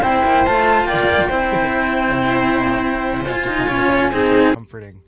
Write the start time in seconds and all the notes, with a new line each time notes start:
0.00 C4 E4 C5 G5
0.24 A#3
0.45 A3 F4 A5
0.84 A#3 D5 G5
1.27 C4 E4 C5
3.25 F4 G#5
3.47 D#4
3.66 C#4 C#5
4.11 C4 D#4 G#4